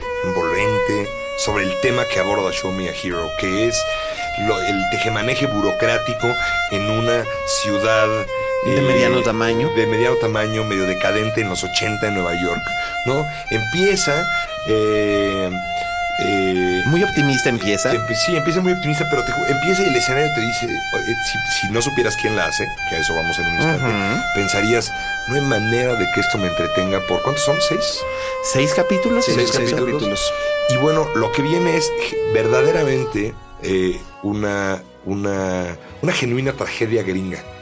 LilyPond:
\new Staff \with { instrumentName = "violin" } { \time 4/4 \tempo 4 = 58 b'4 cis''2 dis''4 | f''4 dis''4 f''8 dis''8 cis''4 | c''4 ais'4 dis''4 f''4~ | f''4 g''8 f''8 dis''4 f''4 |
g''4 e''4 f''2 | g''4 gis''4 g''4 f''4 | g''4 f''8 dis''8 d''4 c''4~ | c''4 d''4 ais'4 a'4 | }